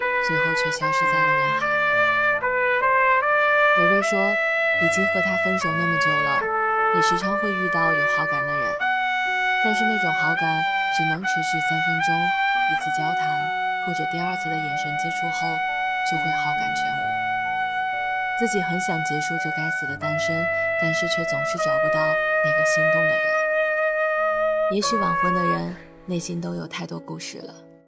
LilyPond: \new Staff \with { instrumentName = "trumpet" } { \time 4/4 \tempo 4 = 75 b'4 c''4 d''4 b'8 c''8 | d''4 e''2 cis''4 | a'4 d''2 fis''4~ | fis''4 g''4 fis''4 g''4 |
fis''1~ | fis''1~ | fis''4 e''2 dis''4~ | dis''2. cis''4 | }